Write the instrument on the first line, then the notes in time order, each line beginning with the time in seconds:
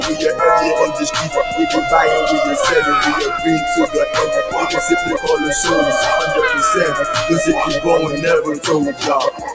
violin
0.00 D#5
1.29 F5
2.58 F#5
3.25 F5
3.88 D#5
4.50 F5
5.16 G5
6.44 D#5